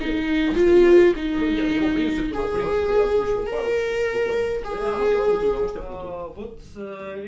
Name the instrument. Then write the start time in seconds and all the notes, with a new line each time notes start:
viola
0.00 D#4
0.55 F4
1.15 D#4
2.33 G#4
3.46 A#4
4.64 G#4